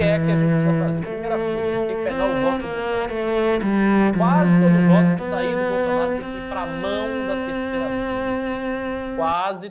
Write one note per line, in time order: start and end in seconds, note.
0.00 1.02 E3
1.05 2.08 A3
2.08 2.60 C4
2.60 3.08 A#3
3.08 3.60 A3
3.62 4.13 G3
4.14 5.17 F3
5.18 6.21 B3
6.21 9.32 C4